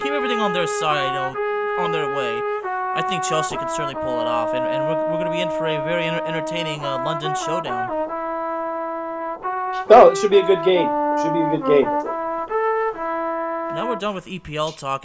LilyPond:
\new Staff \with { instrumentName = "trombone" } { \time 4/4 \tempo 4 = 137 gis'2 fis'4 gis'4~ | gis'2 fis'2 | e'4 dis'2.~ | dis'2.~ dis'8 e'8~ |
e'8 fis'8 e'8 fis'8 dis'8 e'4.~ | e'4. fis'4 g'4 e'8~ | e'8 d'2 c'8 d'8 e'8~ | e'8 a'4 e'2~ e'8 | }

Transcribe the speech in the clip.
keep everything on their side, you know, on their way. I think Chelsea can certainly pull it off, and and we're we're going to be in for a very enter- entertaining uh, London showdown. No, it should be a good game. It should be a good game. Now we're done with EPL talk,